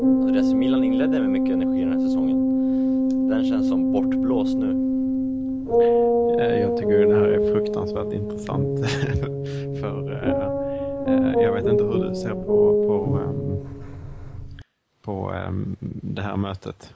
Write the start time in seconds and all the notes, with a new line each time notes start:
0.00 C4
5.68 A#3
6.81 G#3
8.50 C#3
10.25 C#4
11.05 C4
11.33 A#3
11.63 G#3
11.91 F#3
12.46 G#3
13.05 C#3